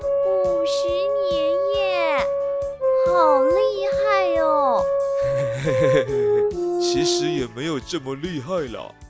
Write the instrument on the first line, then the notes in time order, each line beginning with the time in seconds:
horn
0.00 C#5
2.80 C5
3.74 C#5
5.64 C5
6.06 G#4
6.52 F4